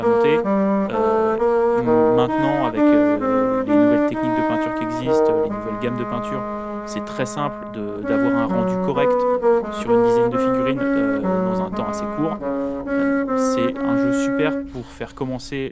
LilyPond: \new Staff \with { instrumentName = "bassoon" } { \time 4/4 \tempo 4 = 131 ais4 g4 a4 ais4 | dis4 dis'4 d'4 c'4 | d'4 dis'2 dis4 | gis1~ |
gis4. cis'4 fis4 b8~ | b8 ais8 gis8 ais4 c'4 cis'8~ | cis'8 fis4 gis4. cis4 | cis'4 c'4 cis'2 | }